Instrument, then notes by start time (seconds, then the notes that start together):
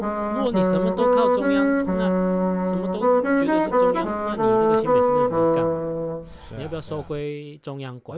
bassoon
0.00 G#3
0.52 F#3
0.96 B3
1.39 C#4
1.86 F#3
2.99 B3
3.22 C#4
3.46 D#4
3.70 B3
3.93 E4
4.03 G#3
4.36 A3
4.84 B3
5.29 E3